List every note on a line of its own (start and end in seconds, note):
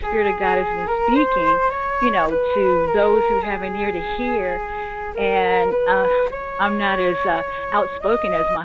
0.02 0.87 G#4
0.87 1.15 A#4
1.15 1.70 C5
1.70 2.27 C#5
2.30 2.87 B4
2.87 3.42 A#4
3.42 5.13 G#4
5.14 5.71 A#4
5.71 6.28 B4
6.30 8.00 C#5
8.00 8.57 D#5